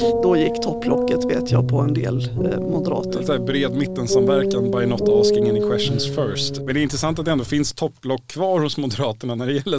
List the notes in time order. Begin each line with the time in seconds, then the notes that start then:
0.00 A#3
0.84 B3
1.49 B2
2.37 F#3
4.08 G3
4.99 G#3
5.84 C#3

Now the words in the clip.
Då gick topplocket vet jag på en del eh, moderater. Det är bred mittensamverkan by not asking any questions first. Men det är intressant att det ändå finns topplock kvar hos Moderaterna när det gäller